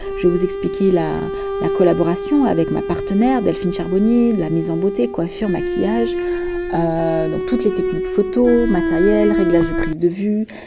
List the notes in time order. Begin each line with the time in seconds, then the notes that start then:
0.01 G4
5.42 F4
6.97 F#4
8.44 E4